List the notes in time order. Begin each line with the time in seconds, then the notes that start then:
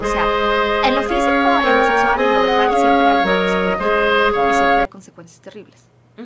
0.00 G#3 G#4 C5 D#5
1.07 C#4 C#5 F5
1.62 C4 A#4 G5
1.87 A#3
2.15 C4 G#4 D#5 G#5
2.45 F#5
2.68 C#4 C#5 F5
3.22 F#3 A#4 D#5
3.79 G#3 G#4 C5
4.32 C#3 C#5 F5